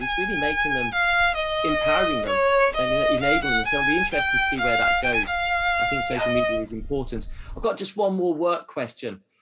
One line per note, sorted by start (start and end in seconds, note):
0.00 0.92 G#5
0.92 1.34 F5
1.34 2.25 D#5
2.27 2.73 C#5
2.74 3.20 D#5
3.20 3.42 F5
3.42 3.65 F#5
3.65 4.11 G#5
4.11 4.57 G5
4.58 5.03 F5
5.03 5.13 G5
5.13 5.24 G#5
5.27 6.18 F5
6.18 6.64 D#5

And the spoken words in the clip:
It's really making them, empowering them, and enabling them. So it'll be interesting to see where that goes. I think social yeah. media is important. I've got just one more work question,